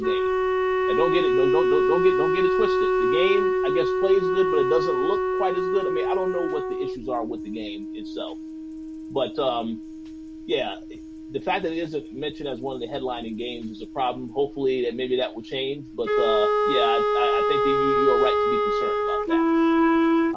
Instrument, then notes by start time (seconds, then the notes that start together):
clarinet
0.00 F#4
6.96 D#4
16.04 G#4
19.27 E4